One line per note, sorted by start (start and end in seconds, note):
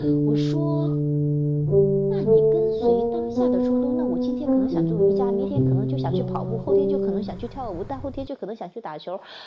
0.00 1.67 D3
1.70 2.25 G3
2.25 2.81 A3
2.81 3.35 A#3
3.35 4.45 B3
4.45 4.71 C4
4.71 4.97 E3
4.97 5.53 G3
5.55 6.10 C3
6.10 6.66 F#3
6.67 7.22 G3